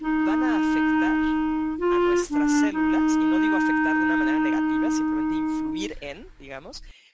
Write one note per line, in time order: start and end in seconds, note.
0.00 1.78 D#4
1.78 2.23 F4
2.30 2.71 D4
2.71 5.89 D#4